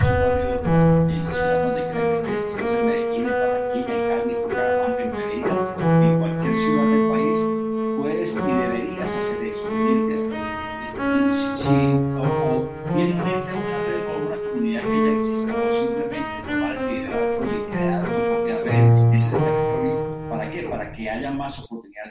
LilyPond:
\new Staff \with { instrumentName = "double bass" } { \time 4/4 \tempo 4 = 93 b4 e4 b4 ais8 gis8 | ais4 b4 ais4 b4 | gis8 fis8 e4 a2~ | a4 fis4 gis4 a4 |
dis'4 cis'4 cis4 dis4 | f8 fis8 gis2 a4 | ais4 dis'8 d'8 c'8 ais8 gis8 f8 | ais4 ais,4 dis2 | }